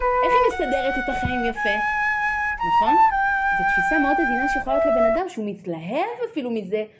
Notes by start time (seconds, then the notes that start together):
0.00 B4
0.50 F#5
1.54 G#5
2.58 A#5
2.85 A5
3.10 G5
4.66 E5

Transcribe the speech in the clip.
איך היא מסדרת את החיים יפה, נכון? זו תפיסה מאוד עדינה שיכולה להיות לבן אדם שהוא מתלהב אפילו מזה,